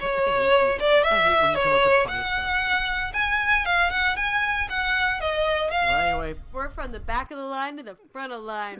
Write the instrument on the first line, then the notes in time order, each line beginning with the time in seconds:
violin
0.00 C#5
0.79 D5
1.03 E5
1.55 C#5
2.08 F#5
3.13 G#5
3.65 F5
3.90 F#5
4.16 G#5
4.69 F#5
5.20 D#5
5.70 F5